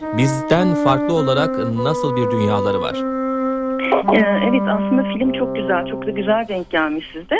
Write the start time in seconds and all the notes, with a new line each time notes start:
0.00 D#4
0.57 D4
1.14 C4
1.75 B3
2.88 C4
4.02 G3
5.20 C3